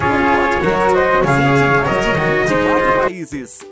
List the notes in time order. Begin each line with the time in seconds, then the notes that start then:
0.00 C#4 F4 G#4 C#5
0.61 F#3 F#4 A#4
0.94 C5 D#5
1.22 C#3 G#4 C#5 F5
1.85 F#3 A#4 D#5
2.16 D#3 F#4
2.46 G#3 D#4 C5
2.80 F4
2.96 F#4